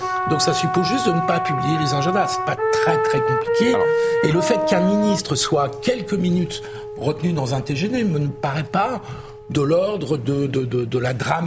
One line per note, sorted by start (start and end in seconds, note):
0.00 2.57 F#4
2.57 3.44 A4
3.45 4.32 A#4
4.33 5.19 D#4
5.19 10.40 G#4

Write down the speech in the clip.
Donc ça suppose juste de ne pas publier les agendas. C'est pas très très compliqué. Et le fait qu'un ministre soit quelques minutes retenu dans un TGV ne me paraît pas de l'ordre de, de, de, la dramatisation.